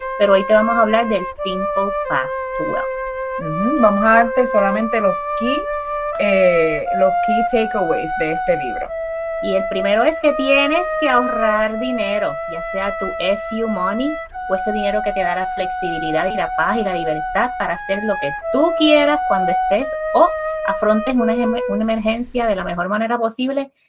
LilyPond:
\new Staff \with { instrumentName = "flute" } { \time 4/4 \tempo 4 = 88 c''2 d''4 c''4~ | c''4 d''4 c''4 d''4~ | d''4 e''4 f''4 fis''4~ | fis''4 e''2 dis''4~ |
dis''4 e''2.~ | e''4 fis''2.~ | fis''2 gis''4 e''4 | fis''4 dis''2 b'4 | }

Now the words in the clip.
pero hoy te vamos a hablar del Simple Path to Wealth. Vamos a darte solamente los key, eh, los key takeaways de este libro. Y el primero es que tienes que ahorrar dinero, ya sea tu FU money o ese dinero que te da la flexibilidad y la paz y la libertad para hacer lo que tú quieras cuando estés o afrontes una, una emergencia de la mejor manera posible,